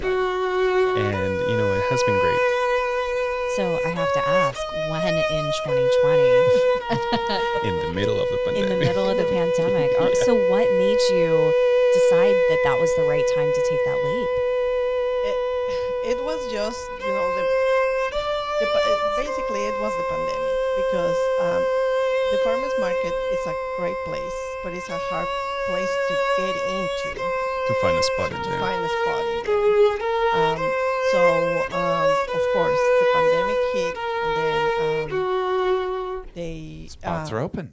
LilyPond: \new Staff \with { instrumentName = "violin" } { \time 4/4 \tempo 4 = 53 fis'4 b'2~ b'8 cis''8 | dis''4 b'4 ais'4 b'4~ | b'1~ | b'2. c''4 |
d''4 c''2.~ | c''2 cis''2 | c''4 ais'4 gis'8 ais'8 c''4 | cis''8 b'4. ais'4 fis'4 | }